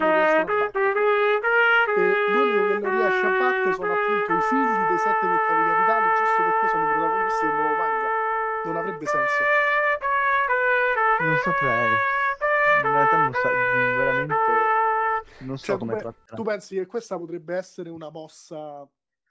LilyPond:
\new Staff \with { instrumentName = "trumpet" } { \time 4/4 \tempo 4 = 126 dis'4 gis'8 g'8 gis'4 ais'4 | gis'2 fis'2 | gis'4 a'2.~ | a'1~ |
a'2. d''4~ | d''4 cis''4 b'4 a'8 b'8 | cis''2 d''4 a'4 | b'2 a'2 | }